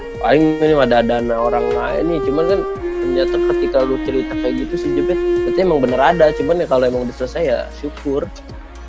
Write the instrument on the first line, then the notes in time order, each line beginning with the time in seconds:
viola
0.00 A#4
1.38 G#4
1.88 G4
2.80 F4
3.74 D#4
4.69 F4
5.64 A#4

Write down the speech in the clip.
paling ini ada dana orang lain nih. Cuman kan ternyata ketika lu cerita kayak gitu sih jebet berarti emang bener ada. Cuman ya kalau emang udah selesai ya syukur.